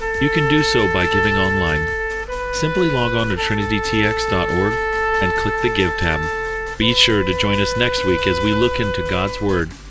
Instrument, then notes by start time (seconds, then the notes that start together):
oboe
0.00 A4
2.28 B4
3.36 A4
6.80 B4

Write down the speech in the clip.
you can do so by giving online. Simply log on to trinitytx.org and click the Give tab. Be sure to join us next week as we look into God's Word